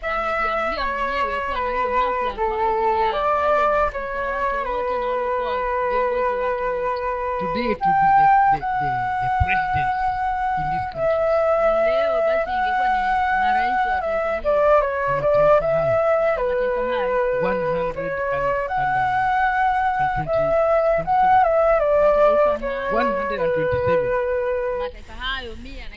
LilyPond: \new Staff \with { instrumentName = "flute" } { \time 4/4 \tempo 4 = 77 e''4 cis''4 b'4 a'4 | d''4 cis''4 b'2~ | b'2 g''4 fis''4~ | fis''2 e''2 |
fis''2 e''8 d''8 cis''8 d''8 | e''4 b'2 cis''4 | fis''2 e''4 fis''8 e''8 | d''4 cis''4 b'2 | }